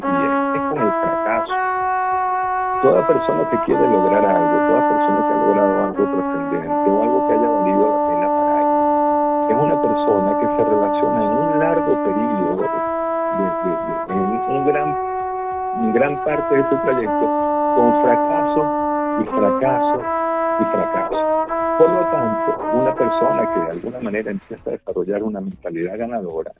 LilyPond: \new Staff \with { instrumentName = "trombone" } { \time 4/4 \tempo 4 = 81 cis'4 e'4 fis'2 | e'4 d'2. | cis'4 d'2.~ | d'1~ |
d'4 e'2 fis'4~ | fis'2 e'4 d'4~ | d'2 c'8 d'8 e'4~ | e'8 dis'8 e'4. dis'8 e'4 | }